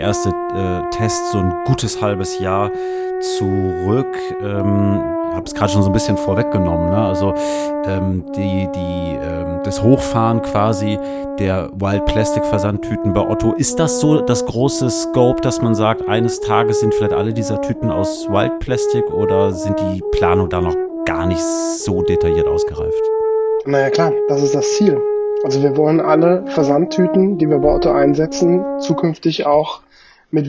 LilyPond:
\new Staff \with { instrumentName = "horn" } { \time 4/4 \tempo 4 = 66 f'2 fis'2~ | fis'4 e'4 d'2~ | d'4 cis'2.~ | cis'4 d'4 e'4 b4 |
e'4. fis'8 gis'4 cis'8 dis'8 | e'8 gis'8 a'8 dis'8 gis'8 fis'8 e'4 | gis'4 a'4 gis'2~ | gis'8 fis'8 cis'8 dis'8 f'4 cis'4 | }